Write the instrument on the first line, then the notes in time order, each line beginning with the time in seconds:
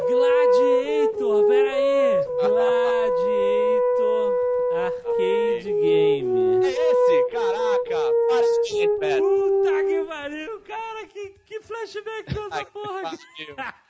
horn
0.00 B4
0.84 A4
1.13 G#4
1.69 C#5
2.25 B4
5.04 A#4
5.64 G#4
6.18 F#4
6.73 B4
7.31 A#4
7.56 B4
7.86 A#4
8.69 G#4
8.97 G4